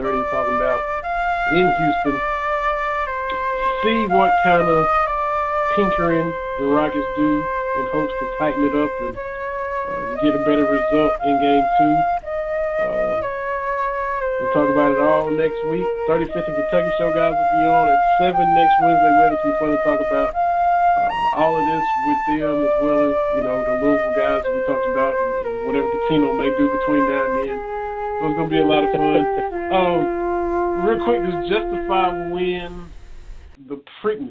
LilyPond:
\new Staff \with { instrumentName = "flute" } { \time 4/4 \tempo 4 = 59 d''4 f''4 d''4 c''4 | f''8 dis''8 d''4 c''2~ | c''4 cis''4 dis''4 f''4 | dis''4 cis''4 c''4 ais'4 |
dis''4 f''4 g''8 f''8 dis''4 | f''8. ais''16 a''4 d''4 dis''4 | c''4 ais'4 c''4 gis'4 | g'4 f'2. | }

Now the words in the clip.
Ernie are talking about in Houston, see what kind of tinkering the Rockets do in hopes to tighten it up and uh, get a better result in game two. Um, we'll talk about it all next week. 35th and Kentucky show guys will be on at 7 next Wednesday with us. It'll be fun to talk about uh, all of this with them as well as, you know, the Louisville guys we talked about and, and whatever Pitino may do between now and then. So it's going to be a lot of fun. um, real quick, does Justify win the Preakness?